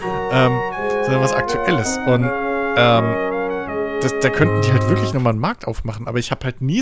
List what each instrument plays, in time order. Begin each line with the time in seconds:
0.00 tuba F#3, trombone F#4, horn A#4, trumpet A#5
0.71 tuba G#3, horn C5, trumpet G#5
1.13 trombone F4
1.45 tuba A#3, horn C#5, trumpet F#5
1.82 tuba C4, trombone D#4, horn D#5
2.20 trombone C#4, tuba C#4, horn G#4, trumpet F5
2.92 tuba F#3, horn A#4, trumpet D#5
3.31 trumpet F5
3.49 trumpet F#5
3.66 tuba G#3, horn G#4, trumpet D#5
4.39 tuba G#2, trombone C4
4.77 horn F#4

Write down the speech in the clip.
ähm, sondern was Aktuelles. Und ähm, das, da könnten die halt wirklich nochmal einen Markt aufmachen, aber ich habe halt nie